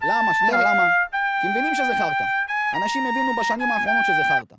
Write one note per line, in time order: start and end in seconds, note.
0.00 0.52 A5
0.52 1.07 F5
1.12 2.47 G5
2.47 2.74 G#5
2.74 3.56 A#5
3.59 3.86 G#5
3.86 4.41 G5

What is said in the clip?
למה? שנייה, למה? כי מבינים שזה חרטא. אנשים הבינו בשנים האחרונות שזה חרטא.